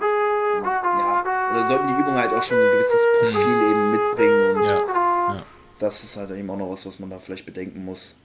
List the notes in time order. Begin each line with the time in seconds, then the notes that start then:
0.00 G#4
0.64 F#4
0.83 F4
1.24 F#4
2.49 B4
2.90 A#4
3.33 G#4
4.17 A#4
4.55 G#4
4.87 F#4
4.94 F4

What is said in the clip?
hm, ja, oder sollten die Übungen halt auch schon so ein gewisses Profil mhm. eben mitbringen und ja. Ja. das ist halt eben auch noch was, was man da vielleicht bedenken muss.